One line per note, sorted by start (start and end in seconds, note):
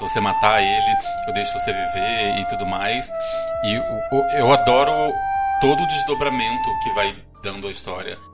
0.00 0.51 A5
0.51 1.02 G5
1.03 3.06 F5
3.06 4.08 E5
4.08 5.08 F5
5.08 6.09 G5
6.09 7.11 A5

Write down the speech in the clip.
você matar ele, eu deixo você viver e tudo mais. E eu, eu adoro todo o desdobramento que vai dando a história.